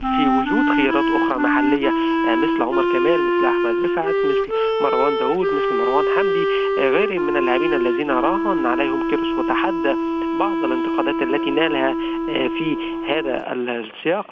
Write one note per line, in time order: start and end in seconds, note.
0.02 0.44 C4
0.44 0.87 D4
0.87 1.32 E4
1.34 1.79 D4
1.79 2.68 E4
2.68 4.02 F4
4.02 4.47 G4
4.47 5.36 A4
5.40 7.14 G4
7.14 8.03 F4
8.04 13.42 E4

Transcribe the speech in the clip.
في وجود خيارات أخرى محلية مثل عمر كمال مثل أحمد رفعت مثل مروان داوود مثل مروان حمدي غيرهم من اللاعبين الذين راهن عليهم كيروش وتحدى بعض الانتقادات التي نالها آه، في هذا السياق.